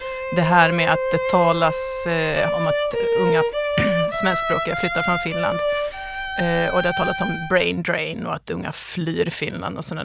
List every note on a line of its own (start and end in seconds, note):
0.00 2.33 C5
2.34 2.93 D5
2.93 3.51 A#4
3.52 4.11 D5
4.11 4.68 E5
4.68 5.26 F5
5.30 5.89 D5
5.92 7.66 G5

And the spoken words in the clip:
det här med att det talas eh, om att unga svenskspråkiga flyttar från Finland. Eh, och det har talats om brain drain och att unga flyr Finland och sådana